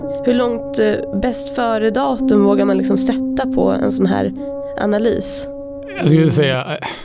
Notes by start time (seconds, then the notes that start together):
0.00 C#4
2.17 C4
4.36 C#4
5.98 F3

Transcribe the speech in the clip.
Hur långt eh, bäst före datum vågar man liksom sätta på en sån här analys? Jag skulle säga